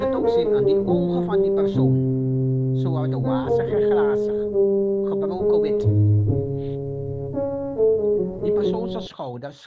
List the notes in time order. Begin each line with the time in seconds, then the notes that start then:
0.00 C4
0.22 A#3
0.44 G#3
0.62 G3
0.87 F3
1.30 G3
1.74 C3
3.23 C4
3.46 A#3
3.69 G#3
4.52 G3
5.39 G#3
5.83 G#2
6.28 C#3
7.33 C#4
7.76 A3
7.97 G#3
8.17 F#3
8.41 G#3
8.63 F#3